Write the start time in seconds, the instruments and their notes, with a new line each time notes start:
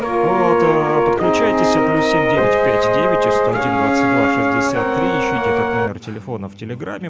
0.00 double bass A#3, saxophone F4, flute A#4, trumpet C#5
1.18 double bass C4, saxophone D#4, flute G#4, trumpet D#5
1.77 flute A#4
2.36 double bass G#3, saxophone G#4, flute C5
3.53 double bass C#4, flute C#5, trumpet F5
4.74 double bass C4, saxophone A#4, trumpet F#5
5.33 double bass A#3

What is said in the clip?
Вот, а, подключайтесь. Плюс 7959 101 22 63. Ищите этот номер телефона в Телеграме.